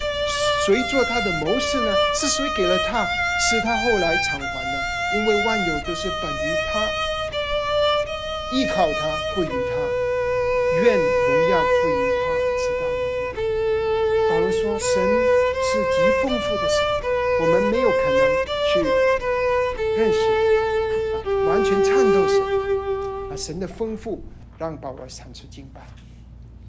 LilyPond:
\new Staff \with { instrumentName = "violin" } { \time 4/4 \tempo 4 = 82 d''4 f''4 d''4 dis''4 | f''4 g''4 f''2 | dis''2 d''4 dis''4~ | dis''4 b'2.~ |
b'2~ b'16 a'4.~ a'16~ | a'16 b'4 c''4 d''4 b'8.~ | b'16 c''4 d''8 c''8 b'8. a'4~ | a'4 g'2. | }